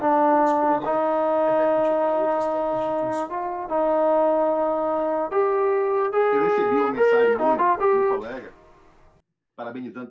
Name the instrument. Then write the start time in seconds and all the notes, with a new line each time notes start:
trombone
0.00 D4
0.84 D#4
3.29 F4
3.69 D#4
5.31 G4
6.12 G#4
6.96 A#4
7.38 D#4
7.58 F4
7.79 G4